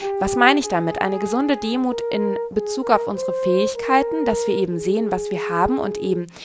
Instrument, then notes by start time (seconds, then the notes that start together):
horn
0.00 G4
0.61 G#4
1.89 A#4
2.53 G#4
2.80 A#4
3.13 C5
3.74 A#4
4.68 G#4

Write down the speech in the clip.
Was meine ich damit? Eine gesunde Demut in Bezug auf unsere Fähigkeiten, dass wir eben sehen, was wir haben und eben